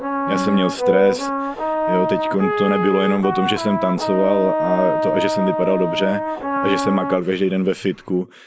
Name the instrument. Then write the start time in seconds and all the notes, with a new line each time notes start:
trombone
0.00 C#4
0.76 B3
1.17 C#4
1.58 D#4
2.39 G#4
3.22 F#4
3.56 E4
4.00 D#4
6.41 C#4